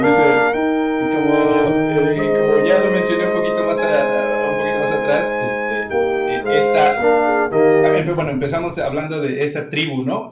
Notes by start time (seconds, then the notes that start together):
0.00 A#3 D4 A#4 F5
0.53 D#4 G5
1.64 D#3
2.15 G#3 C5 D#5
3.76 G#5
5.89 A#3 G4 G5
6.41 G#3 C5 F5
6.96 A#3 D4 A#4
7.24 G#4
7.49 D#3 A#3 G4 D#5